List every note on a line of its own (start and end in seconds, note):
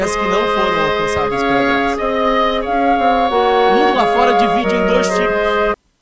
0.00 1.31 G#3
0.00 3.30 G#4
0.00 1.30 C5
0.00 1.30 D#5
1.30 1.97 C#4
1.30 1.96 C#5
1.30 1.96 F5
1.97 2.65 C4
1.97 2.63 D#5
1.97 2.61 D#5
2.61 5.08 C#5
2.61 3.29 F5
2.67 2.98 C#4
2.98 3.30 C4
3.29 3.94 A#3
3.29 3.96 F#4
3.29 3.95 F#5
3.94 4.60 G#3
3.94 4.61 G#4
3.94 4.63 F5
4.61 5.28 F#3
4.61 5.10 A#4
4.61 5.74 D#5
5.09 5.74 G#4
5.09 5.74 C5
5.29 5.74 G#3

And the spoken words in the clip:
as que não foram alcançadas pela graça. O mundo lá fora divide em dois tipos.